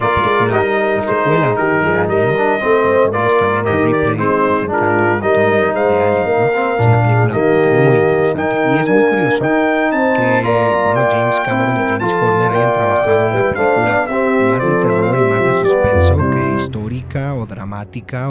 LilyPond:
<<
  \new Staff \with { instrumentName = "trumpet" } { \time 4/4 \tempo 4 = 115 d''4 dis''4 c''4 ais'4 | dis''2 d''4 dis''8 d''8 | c''4 ais'4 dis''4 f''4~ | f''2 dis''2 |
g''4 gis''4 g''4 a''4 | ais''4 g''2 a''4 | g''2 f''4 e''4 | d''8 e''16 f''16 e''4 d''4 c''4 | }
  \new Staff \with { instrumentName = "horn" } { \time 4/4 ais'2~ ais'8 gis'8 g'8 gis'8 | ais'4 c''4 ais'2 | dis'4 f'4 ais'4 c''4 | ais'4. gis'8 g'2 |
ais'2. c''4 | d''2 c''8 ais'8 a'4 | d''4. b'8 c''8 d''8 g'4 | a'4 g'4. f'8 e'4 | }
  \new Staff \with { instrumentName = "trombone" } { \time 4/4 f'4 dis'2.~ | dis'8 d'8 c'4 f'4 g'4 | c'4 d'4 dis'2~ | dis'8 c'8 d'4 ais2 |
dis'4 ais4 dis'2 | f'2 e'4 f'4~ | f'4 e'4 d'4 c'4~ | c'2 b4 g4 | }
  \new Staff \with { instrumentName = "tuba" } { \time 4/4 ais8 gis8 g4 gis4 dis8 f8 | g4 a4 ais4 dis4 | gis2 g4 gis4 | ais4 ais,4 dis2 |
dis'4 d'4 dis'4 c'4 | ais2 c'4 f4 | ais4 a8 g8 a8 b8 c'4 | f4 g8 f8 g8 f,8 c4 | }
>>